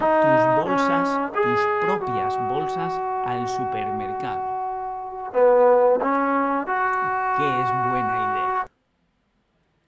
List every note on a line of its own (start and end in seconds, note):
0.00 0.65 D#4
0.65 1.32 C#4
1.35 2.00 G#4
2.00 5.33 F#4
5.33 5.99 B3
6.01 6.67 C#4
6.67 8.67 F#4